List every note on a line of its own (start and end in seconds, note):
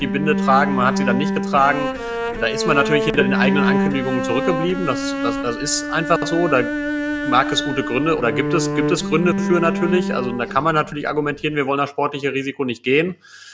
0.00 1.56 G3
1.60 1.95 C4
1.95 2.34 A#3
2.35 3.13 A3
3.16 3.91 G3
3.91 4.69 C4
4.70 5.45 C#4
5.45 8.18 D4
8.20 8.98 D3
9.00 10.55 G3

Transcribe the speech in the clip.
die Binde tragen, man hat sie dann nicht getragen. Da ist man natürlich hinter den eigenen Ankündigungen zurückgeblieben. Das, das, das ist einfach so. Da mag es gute Gründe oder gibt es, gibt es Gründe für natürlich. Also da kann man natürlich argumentieren, wir wollen das sportliche Risiko nicht gehen.